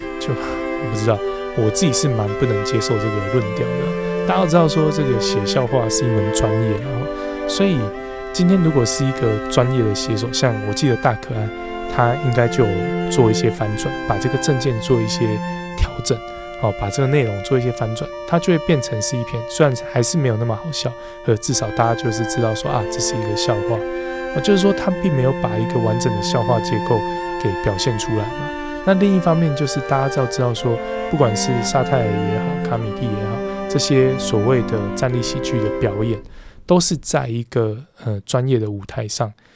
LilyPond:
<<
  \new Staff \with { instrumentName = "violin" } { \time 4/4 \tempo 4 = 53 c''4 d''4 e''4 d''4~ | d''4 c''4 d''4 e''4~ | e''4 g''4 f''2 | g''4 a''4 f''2 |
ais''2. g''4 | a''4 g''4 a''2~ | a''2 g''4 f''4~ | f''4 d''2 c''4 | }
  \new Staff \with { instrumentName = "violin" } { \time 4/4 g'2 c''2 | b'4 a'4 g'2~ | g'2 f'4 a'4 | c''2 d''2~ |
d''2. c''4~ | c''1~ | c''4 d''2 c''8 ais'8 | a'4 g'4. f'8 e'4 | }
  \new Staff \with { instrumentName = "viola" } { \time 4/4 e'4 g'2 a'4 | g'4 e'4 d'4 c'4~ | c'2. f'4 | e'4 f'2.~ |
f'2. e'4 | f'4. e'8 f'2~ | f'2 g'4 c'4~ | c'2 b4 g4 | }
  \new Staff \with { instrumentName = "cello" } { \time 4/4 c'4 b4 c'4 f4 | g4 a4 b4 c'4~ | c'2 a4 f4 | c4 f4 ais2~ |
ais1 | a8 ais8 c'4 f2 | f'8 e'8 d'8 c'8 ais4 a8 g8 | f4 g4 g,4 c4 | }
>>